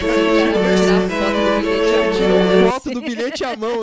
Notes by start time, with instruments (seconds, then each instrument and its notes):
0.00 cello A3, viola E4, violin A4 C#5
0.53 cello F#3, viola F#4, violin D5
1.08 cello G#3, viola E4, violin B4 E5
1.33 violin D5
1.63 cello A3, violin A4 C#5
2.18 cello F#3, viola F#4, violin D5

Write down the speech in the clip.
É, assim, o cara tipo isso. tirar foto do bilhete à Ele mão. tirou assim. foto do bilhete à mão.